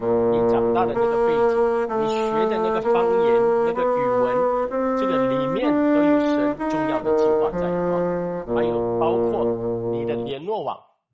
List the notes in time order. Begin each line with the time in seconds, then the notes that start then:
0.00 A#2
0.94 A#3
1.88 A3
2.83 A#3
3.74 B3
4.70 C4
5.61 D4
6.58 D#4
7.03 D#3
7.51 F3
8.45 A#2